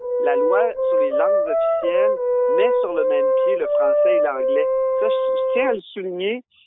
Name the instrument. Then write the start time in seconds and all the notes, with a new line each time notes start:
horn
0.00 B4
0.75 C5
1.10 D5
1.46 E5
1.82 C5
2.16 B4
2.89 C5
3.62 D5
4.33 C5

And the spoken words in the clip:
la loi sur les langues officielles met sur le même pied le français et l'anglais. Ça, je, tiens à le souligner.